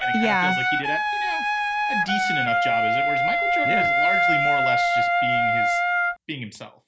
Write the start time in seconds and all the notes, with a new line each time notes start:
0.00 F#5
0.83 G#5
2.07 F#5
2.46 F5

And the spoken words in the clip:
And it kind Yeah. of feels like he did a you know a decent enough job as it. Whereas Michael Jordan Yeah. was largely more or less just being his being himself.